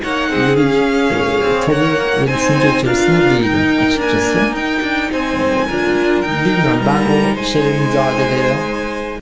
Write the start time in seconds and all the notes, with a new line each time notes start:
0.00 A#3 D#4 C#5 F#5
0.29 C4 G#4
0.56 C#4 F5
1.13 G#4 C#5
1.42 C4
1.68 A#3 A#4 F#5
2.26 C4 D#4 C5 G#5
2.83 D4 F4 A#4 F5
3.40 D#4 G5
3.95 A#3 D4 G#5
4.51 D#4 G5
4.82 D4
5.10 C4 C5 G#5
5.67 D4 F4 A#4
6.20 D#4 G5
6.80 G3 A#5
7.34 G#3 C5 G#5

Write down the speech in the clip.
gibi bir e, tavır ve düşünce içerisinde değilim açıkçası. E, bilmiyorum ben o şeye mücadeleye